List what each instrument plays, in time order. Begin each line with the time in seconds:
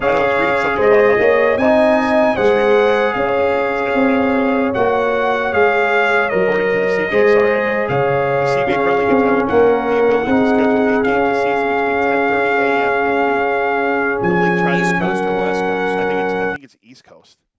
0.00 tuba C#4, trombone G#4, horn C#5, trumpet F5
0.76 tuba G#3, horn C5, trumpet D#5
1.18 tuba A#3, horn C#5
1.56 tuba C4, trombone D#4, horn D#5, trumpet G#5
2.35 tuba G#3, trombone G#4, horn C5, trumpet F#5
3.13 tuba C#4, horn C#5, trumpet F5
3.94 tuba C4
4.74 tuba A#3, trombone F#4, trumpet F#5
5.52 tuba G#3, trombone G#4, trumpet F5
6.29 tuba F#3, trombone A#4, trumpet D#5
7.11 tuba G#3, trombone G#4, horn C5
7.88 tuba C#3, horn C#5, trumpet F5
8.66 tuba C#4, trombone C#4, horn G#4
9.09 tuba C4
9.47 tuba A#3, horn A#4, trumpet F#5
10.25 tuba C4, trombone D#4, horn G#4
11.03 tuba C#4, trombone C#4, trumpet F5
14.22 tuba F3, trumpet G#5
15.00 tuba F#3, horn A#4, trumpet F#5